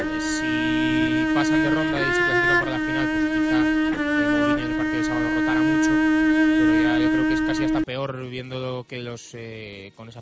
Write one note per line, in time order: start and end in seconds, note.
0.00 1.96 D#4
1.98 2.62 F4
2.62 3.93 D#4
3.95 4.58 D4
4.58 7.84 D#4